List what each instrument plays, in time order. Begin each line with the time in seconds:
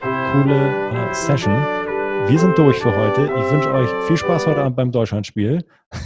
0.00 tuba C3, trombone E4, horn G4, trumpet C5
0.46 tuba G3, trombone D4, trumpet B4
0.93 tuba F#3, trombone E4, trumpet C5
1.19 tuba E3
1.40 tuba F#3, trombone D4, horn A4, trumpet D5
1.86 tuba G3, trumpet B4
2.11 horn G4
2.34 tuba A3, trombone C4, trumpet C5
2.59 horn F#4
2.78 tuba B3, trombone D4, horn G4, trumpet D5
3.27 tuba C4, trombone C4, trumpet E5
3.73 tuba F#3, horn A4, trumpet D5
4.20 tuba G3, trombone B3, horn G4
4.43 horn F4